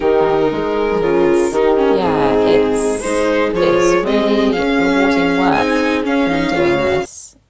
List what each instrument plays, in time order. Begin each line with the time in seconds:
0.00 bassoon D#3, viola D#4, horn G4, violin A#4
0.51 bassoon G#3, horn G#4
1.00 bassoon C#3, viola F4
1.50 bassoon D#3, viola D#4, horn G4
1.76 viola C#4
1.97 bassoon G#2, viola C4, horn D#4, violin G#4
3.00 bassoon G#3, viola D#4, horn G#4, violin C5
3.52 bassoon F3, viola F4, violin C#5
4.02 bassoon G#3, viola C4, violin D#5
4.52 viola C#4, bassoon C#4, violin F5
5.51 bassoon C4, viola D#4, violin G#5
6.03 viola C#4, bassoon C#4, violin F5
6.29 viola D#4
6.53 bassoon C#3, viola F4, horn C#5
6.78 viola F#4